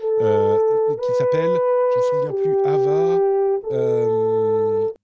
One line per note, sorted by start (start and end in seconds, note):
0.00 0.98 A4
0.98 2.29 B4
2.29 3.61 G4
3.63 4.95 A4